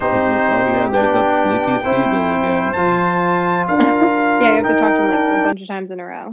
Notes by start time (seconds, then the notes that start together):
0.00 C4 D#4 G4 C5
0.91 B3 D4 G5
1.82 C4 E4 C5
2.72 F3 F4 A5
3.67 D4 A#4 F5
4.61 D#4 G5
5.10 D4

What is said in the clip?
I'm like, oh yeah, there's that sleepy seagull again. yeah, you have to talk to him like a bunch of times in a row.